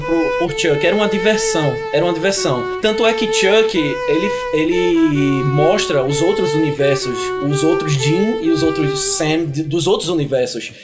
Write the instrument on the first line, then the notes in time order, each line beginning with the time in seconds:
violin
0.00 B4
0.47 A4
2.36 F#4
2.84 A4
3.74 B4
4.70 A4
4.94 E4
5.14 F#4
6.07 A4
6.79 G4
7.02 F#4
7.49 G4
7.98 A4
8.44 G4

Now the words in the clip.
pro, por Chuck. Era uma diversão, era uma diversão. Tanto é que Chuck, ele, ele mostra os outros universos, os outros Jim e os outros Sam dos outros universos.